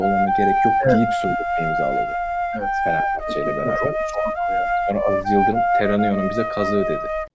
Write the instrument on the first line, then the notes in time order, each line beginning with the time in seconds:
flute
0.00 F5
0.26 G5
0.85 F5
2.60 G5
3.19 D#5
4.35 F5
4.93 D5
5.23 G5
5.53 F5
5.81 D#5
5.97 F5
6.10 D#5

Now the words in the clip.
olmama gerek yok evet. deyip sözleşme imzaladı. Evet. Fenerbahçe ile beraber. Sonra, sonra Aziz Yıldırım Teranio'nun bize kazığı dedi.